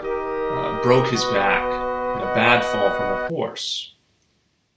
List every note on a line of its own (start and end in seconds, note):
0.00 1.09 D#3
0.00 1.10 G4
0.00 1.13 A#4
0.00 2.21 D#5
1.11 2.20 B2
1.11 3.30 F#4
1.11 2.21 B4
2.20 3.29 B3
2.20 3.30 D#5
2.20 3.30 F#5